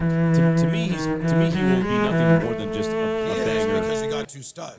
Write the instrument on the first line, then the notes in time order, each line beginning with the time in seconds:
cello
0.00 E3
0.91 D#3
1.22 E3
1.53 F#3
1.81 G#3
2.10 E3
2.42 A3